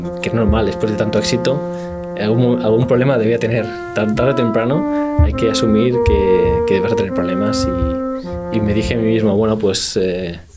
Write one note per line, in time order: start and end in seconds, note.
0.00 3.53 F3
3.56 4.15 F4
4.15 4.69 E4
4.69 5.28 D4
5.31 5.90 C4
5.91 7.07 A#3
7.07 8.22 C4
8.22 9.40 F3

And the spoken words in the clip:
que, es normal, después de tanto éxito, algún, algún problema debía tener. Tarde o temprano hay que asumir que, que vas a tener problemas. Y, y, me dije a mí mismo, bueno, pues